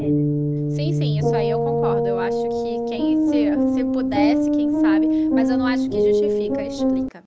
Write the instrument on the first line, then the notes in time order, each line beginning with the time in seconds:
tuba
0.00 D3
1.22 A#3
2.98 D#4
3.27 D4
3.55 C4
4.14 D4
4.72 D#4
5.30 C4
5.91 G#3
6.49 C#4
6.78 C4